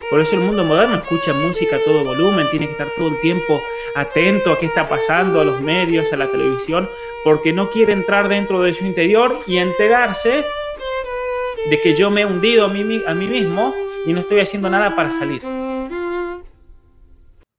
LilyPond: \new Staff \with { instrumentName = "violin" } { \time 4/4 \tempo 4 = 117 ais'4 d''4 cis''4 a'4 | d''4 ais'2. | c''4 ais'8 a'8 g'4 ais'8 a'8 | g'4 ais'2.~ |
ais'2~ ais'8 c''4 d''8~ | d''4 c''8 b'4 a'4 g'8~ | g'1~ | g'8 f'8 e'4 c'4 f'4 | }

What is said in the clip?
Por eso el mundo moderno escucha música a todo volumen, tiene que estar todo el tiempo atento a qué está pasando, a los medios, a la televisión, porque no quiere entrar dentro de su interior y enterarse de que yo me he hundido a mí, a mí mismo y no estoy haciendo nada para salir.